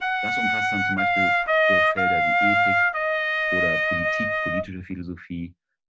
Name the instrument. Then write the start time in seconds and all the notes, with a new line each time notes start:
trumpet
0.00 F#5
0.97 F5
1.46 D#5
1.96 F5
2.93 D#5